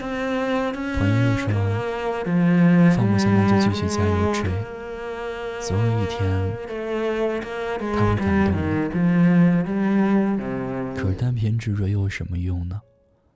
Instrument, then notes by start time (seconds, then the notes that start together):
cello
0.00 C4
0.74 C#4
1.51 A#3
2.25 F3
2.98 G3
3.71 G#3
4.46 A#3
6.68 A3
7.43 A#3
7.80 G#3
8.19 G3
8.53 D#3
8.93 F3
9.65 G3
10.38 C3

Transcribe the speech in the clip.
朋友又说：“放不下，那就继续加油追，总有一天，他会感动的。”可是单凭执着又有什么用呢？